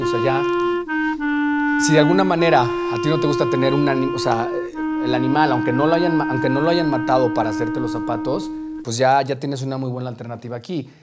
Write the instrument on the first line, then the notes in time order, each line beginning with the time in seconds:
clarinet
0.00 F4
0.86 D#4
1.17 D4
2.35 F4
4.70 D#4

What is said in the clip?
O sea, ya, si de alguna manera a ti no te gusta tener un animal, o sea, eh, el animal, aunque no, lo hayan, aunque no lo hayan matado para hacerte los zapatos, pues ya, ya tienes una muy buena alternativa aquí.